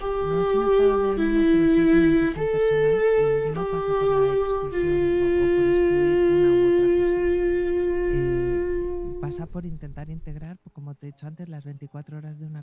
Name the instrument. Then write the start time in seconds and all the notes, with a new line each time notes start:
viola
0.00 G4
1.17 E4
2.36 A4
3.55 G4
4.71 F4